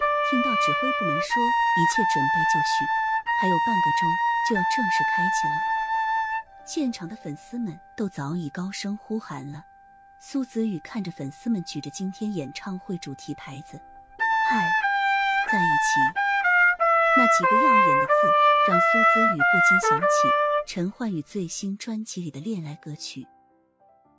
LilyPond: \new Staff \with { instrumentName = "trumpet" } { \time 4/4 \tempo 4 = 93 d''2 ais''4 a''4~ | a''4 ais''2 a''4~ | a''2 g''2~ | g''1~ |
g''1~ | g''2 a''4 g''4 | a''4 g''8 f''8 e''4 c''4 | d''4 e''4 f''8. a'16 d''4 | }